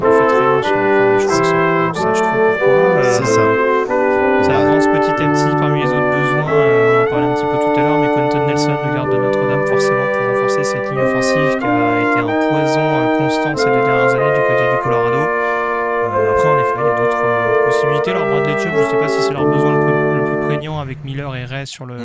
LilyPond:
<<
  \new Staff \with { instrumentName = "trumpet" } { \time 4/4 \tempo 4 = 93 a'4 b'4 c''4 d''4~ | d''4 c''4 b'4 a'4~ | a'4 d''4 e''4 fis''4~ | fis''2 d''2~ |
d''4 dis''4 f''4 g''4~ | g''4 f''4 dis''4 d''4~ | d''4 c''4 d''2 | e''2 d''2 | }
  \new Staff \with { instrumentName = "horn" } { \time 4/4 e'8 fis'8 g'2 a'4 | g'8 fis'8 e'8 fis'8 g'2 | fis'2 a'2~ | a'2 b'2~ |
b'4 c''4 ais'2~ | ais'4 c''2 ais'4~ | ais'4 c''4 ais'2~ | ais'4 a'8 g'8 fis'2 | }
  \new Staff \with { instrumentName = "trombone" } { \time 4/4 c'4 d'4 e'4 a4 | b4 c'4 d'2~ | d'2 cis'4 d'4~ | d'2. g'4~ |
g'2 f'4 dis'4~ | dis'4 c'4 f'2~ | f'1 | g'4 cis'4 a2 | }
  \new Staff \with { instrumentName = "tuba" } { \time 4/4 a4 g4 e4 fis4 | g4 a4 b8 c'8 d'4 | d4 b4 a4 d'4~ | d'4 d4 g2~ |
g4 c'4 d'4 dis'4~ | dis'4 a2 ais4~ | ais4 a4 ais4 a4 | g4 a4 d2 | }
>>